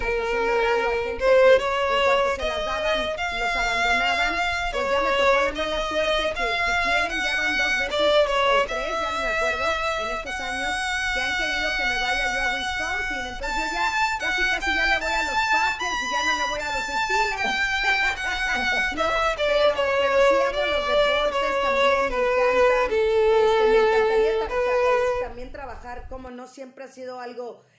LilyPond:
\new Staff \with { instrumentName = "violin" } { \time 4/4 \tempo 4 = 76 ais'4. c''8 cis''4 dis''4 | f''2 cis''4 dis''4 | f''4 fis''4 d''8 cis''8 e''4~ | e''4 fis''2.~ |
fis''4 a''4 fis''8 g''8 a''4 | b''4 a''4 g''4 fis''4 | e''8 d''8 cis''4 d''4 cis''4 | b'4 a'2 b'4 | }